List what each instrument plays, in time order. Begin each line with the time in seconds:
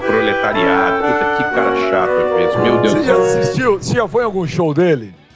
0.00 double bass E4, trombone G4, clarinet B4 G5
0.48 double bass C#4, trombone E4, clarinet A4 A5
0.75 clarinet G5
1.01 trombone D4, double bass D4, clarinet F#5
1.50 double bass A#3, trombone C#4, clarinet F#4
1.80 clarinet E5
2.02 double bass B3, trombone B3, clarinet D5
2.29 trombone A#3
2.53 double bass B2, trombone G#3, clarinet F4
3.04 double bass F#3, trombone A#3, clarinet F#4 C#5